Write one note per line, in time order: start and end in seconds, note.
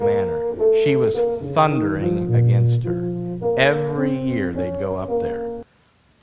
0.00 0.55 A#3
0.58 1.14 A3
1.14 1.40 A#3
1.40 1.68 C#3
1.68 1.96 D#3
2.00 2.28 F3
2.28 2.84 A#2
2.84 3.40 F3
3.41 3.96 A#3
3.96 4.53 C4
4.54 5.08 C#4
5.08 5.63 A#3